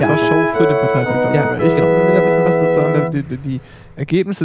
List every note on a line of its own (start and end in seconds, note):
0.00 0.52 E4
0.00 1.04 E4
0.00 0.52 G#4
0.00 0.53 G#5
0.52 1.05 A3
0.52 1.04 C#5
0.52 1.58 F#5
1.04 1.57 B3
1.04 1.56 D#4
1.04 1.31 B4
1.33 1.55 A4
1.55 3.15 E3
1.55 3.13 B3
1.55 3.11 G#4
1.55 3.14 E5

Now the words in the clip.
Theater. war Show für den Parteitag, glaube ich. Ja, Aber ich genau. will wieder wissen, was sozusagen die, die, die, Ergebnisse